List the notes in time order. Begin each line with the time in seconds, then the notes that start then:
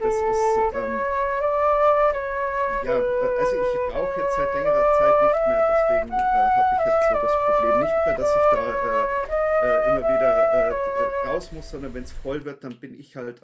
0.00 A4
0.72 C#5
1.41 D5
2.13 C#5
2.85 B4
3.93 C#5
4.64 D5
5.32 E5
6.09 F#5
6.78 E5
7.14 D5
7.82 E5
8.20 D5
8.55 C#5
9.28 D#5
10.00 E5
10.70 C#5